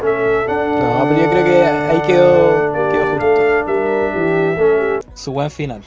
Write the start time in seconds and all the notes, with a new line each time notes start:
0.00 A3 C#4 A4 E5
0.46 D4 F#5
0.90 D3
2.32 A3
2.73 A#3 G4 D5
3.19 A3 A4 F5
3.66 G3 A#4 E5
4.11 E3 G4
4.56 A3 C#4 A4
4.78 G4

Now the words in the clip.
No, pero yo creo que ahí quedó quedó justo. Su buen final.